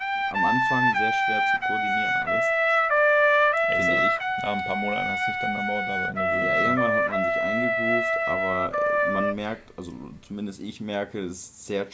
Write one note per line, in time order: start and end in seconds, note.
0.00 0.32 G5
0.34 0.94 A5
0.94 1.58 G5
1.61 2.26 F#5
2.26 2.89 E5
2.89 3.53 D5
3.53 4.17 E5
4.19 6.13 F#5
6.15 6.76 E5
6.76 7.09 D5
7.11 8.72 E5
8.72 9.36 D5